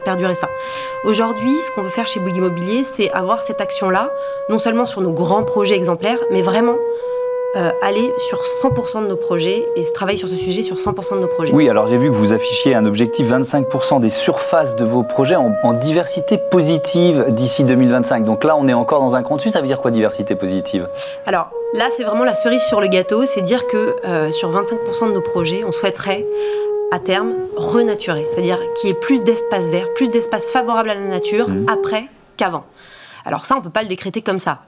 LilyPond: \new Staff \with { instrumentName = "horn" } { \time 4/4 \tempo 4 = 60 c''2. cis''4~ | cis''4 b'4 ais'4 b'4~ | b'4 ais'4 fis'4 b'4~ | b'4 ais'8 c''8 cis''4 dis''4 |
cis''1~ | cis''4. ais'8 dis''4 cis''8 b'8 | ais'2 gis'4 fis'8 gis'8 | ais'2. gis'8 g'8 | }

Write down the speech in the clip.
perdurer ça. Aujourd'hui, ce qu'on veut faire chez Bouygues Immobilier, c'est avoir cette action-là, non seulement sur nos grands projets exemplaires, mais vraiment euh, aller sur 100% de nos projets et travailler sur ce sujet sur 100% de nos projets. Oui, alors j'ai vu que vous affichiez un objectif 25% des surfaces de vos projets en, diversité positive d'ici 2025. Donc là, on est encore dans un compte dessus. Ça veut dire quoi diversité positive? Alors là, c'est vraiment la cerise sur le gâteau. C'est dire que euh, sur 25% de nos projets, on souhaiterait à terme renaturer, c'est-à-dire qu'il y ait plus d'espace vert, plus d'espace favorable à la nature mmh. après qu'avant. Alors ça, on ne peut pas le décréter comme ça.